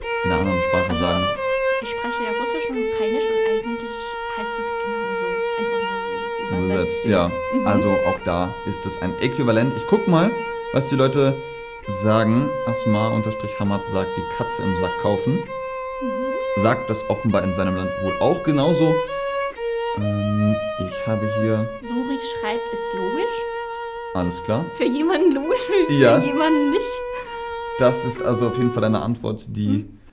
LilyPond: \new Staff \with { instrumentName = "violin" } { \time 4/4 \tempo 4 = 66 ais'8 c''8 d''8 c''8 ais'4 a'4 | ais'1 | c''4 ais'2.~ | ais'4 c''2 ais'4~ |
ais'4 c''2 cis''4~ | cis''8 b'8 cis''8 ais'8 dis''4 cis''4 | ais'1 | b'2 ais'4 fis'4 | }